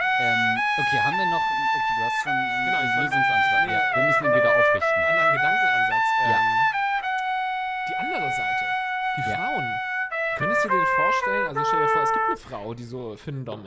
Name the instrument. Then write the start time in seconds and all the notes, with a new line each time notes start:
trumpet
0.00 F#5
0.56 G#5
1.12 A5
2.26 F#5
3.11 G5
3.67 F#5
3.93 E5
4.23 D5
4.80 E5
5.36 F#5
5.91 A5
6.73 G5
7.02 F#5
10.10 E5
10.39 D5
10.69 C5
11.21 B4
11.55 A4